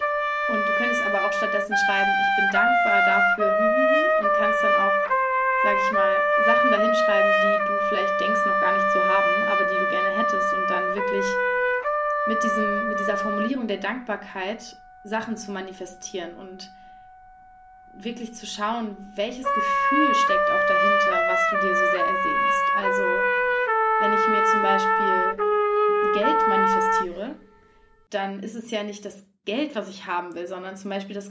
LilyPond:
\new Staff \with { instrumentName = "trumpet" } { \time 4/4 \tempo 4 = 71 d''2 g''4 f''4 | dis''4 d''4 c''4 d''4 | dis''4 d''2.~ | d''4 b'4 d''2 |
fis''1~ | fis''2. cis''4 | d''4 e''8 d''8 cis''4 b'4 | a'2 gis'4 a'4 | }